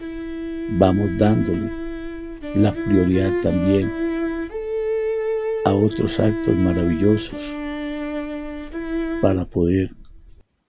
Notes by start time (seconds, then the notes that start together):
0.00 E4
2.41 D4
2.74 E4
3.12 F4
3.47 D4
3.80 E4
4.49 A4
5.89 E4
7.31 D4
8.71 E4